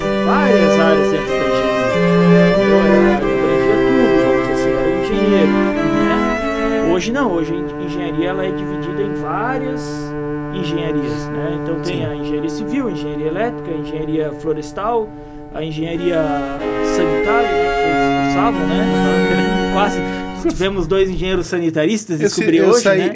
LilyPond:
<<
  \new Staff \with { instrumentName = "violin" } { \time 4/4 \tempo 4 = 94 d''2 dis''4 d''4~ | d''4 c''2. | d''4 e''2 fis''4~ | fis''1~ |
fis''1~ | fis''1~ | fis''2. f''4~ | f''4 fis''2. | }
  \new Staff \with { instrumentName = "violin" } { \time 4/4 b'2 c''2 | b'4 g'2.~ | g'8 f'8 e'4 a'2~ | a'1~ |
a'1~ | a'1~ | a'2 gis'2~ | gis'4 ais'2. | }
  \new Staff \with { instrumentName = "viola" } { \time 4/4 g'2. gis'4 | g'8 f'8 e'2. | d'4. b8 cis'4 d'4~ | d'1~ |
d'1~ | d'1~ | d'2 dis'4 cis'4~ | cis'1 | }
  \new Staff \with { instrumentName = "cello" } { \time 4/4 g2 c'4 f4 | g4 c2. | g4 gis4 a4 d4~ | d1~ |
d1~ | d1~ | d4 cis'4 c'4 cis'4 | cis4 fis2. | }
>>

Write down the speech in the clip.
várias áreas dentro da engenharia. Entendeu? Era, abrangia tudo, vamos dizer assim, era um engenheiro, né? Hoje não, hoje a en- engenharia ela é dividida em várias engenharias, né? Então tem Sim. a engenharia civil, engenharia elétrica, engenharia florestal, a engenharia sanitária, né? Que vocês cursavam, né? Aham. Era quase tivemos dois engenheiros sanitaristas, Eu, descobri eu hoje, saí, né?